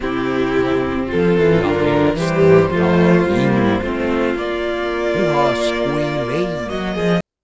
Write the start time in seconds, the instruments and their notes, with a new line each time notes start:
0.00 cello C3, viola C4, violin E4 G4
1.06 violin F4 A4
1.13 cello F3
1.38 cello E3
1.63 cello D3, viola D4, violin A#4
2.14 cello E3, viola G3, violin G4 C5
2.70 cello F3, viola A3, violin F4
3.26 cello G3, viola A#3
3.55 violin E4
3.81 cello A3, viola C4, violin F4
4.35 cello A#3, viola A#3, violin D5
6.68 cello F#3, violin F#4 D#5
6.95 cello F3, violin G#4